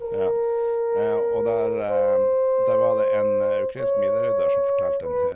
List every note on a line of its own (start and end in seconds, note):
0.00 1.87 A#4
1.87 3.76 C5
3.76 5.02 C#5
5.02 5.32 B4